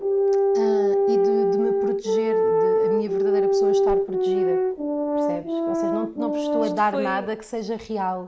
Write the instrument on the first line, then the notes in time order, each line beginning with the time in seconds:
horn
0.00 G4
2.04 A4
3.07 G4
4.07 F#4
4.78 D4
5.43 E4
6.16 D4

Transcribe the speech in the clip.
ah, e de, de me proteger, de a minha verdadeira pessoa estar protegida. Percebes? Ou seja, não, não vos estou a Isto dar foi- nada que seja real.